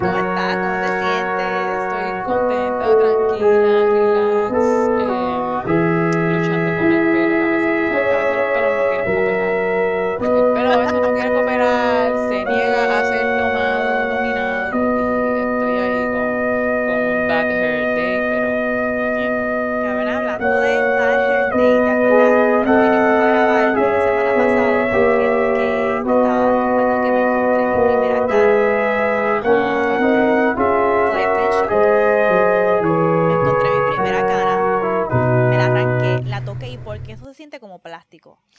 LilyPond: <<
  \new Staff \with { instrumentName = "trumpet" } { \time 4/4 \tempo 4 = 53 cis''2 dis''2~ | dis''4 e''2.~ | e''4 dis''2 fis''4~ | fis''4 dis''2.~ |
dis''2 fis''4 dis''4 | fis''4 e''2 dis''4~ | dis''4 e''4 fis''4 e''4 | dis''4 cis''2 b'4 | }
  \new Staff \with { instrumentName = "horn" } { \time 4/4 ais'2 b'2~ | b'2. cis''4 | ais'4 b'2 cis''4~ | cis''4 b'2.~ |
b'2 cis''4 b'4 | dis''4 cis''2 b'4~ | b'2 ais'4 gis'8 ais'8 | c''4 b'4 ais'4 fis'4 | }
  \new Staff \with { instrumentName = "trombone" } { \time 4/4 fis'2. gis'4 | a'8 fis'8 gis'2. | fis'1~ | fis'1~ |
fis'2.~ fis'8 gis'8 | a'4 gis'4 g'4 fis'4~ | fis'4 gis'4 cis'8 dis'8 f'8 fis'8 | gis'2 fis'8. e'16 dis'4 | }
  \new Staff \with { instrumentName = "tuba" } { \time 4/4 fis2 b8 a8 gis4 | b4 e4 e'4 cis'4 | fis4 b2 ais4~ | ais4 b2.~ |
b2 ais4 b4 | c'4 cis'8 b8 ais4 b4~ | b8 ais8 gis4 ais8 c'8 cis'4 | gis8 fis8 e8 cis8 fis4 b,4 | }
>>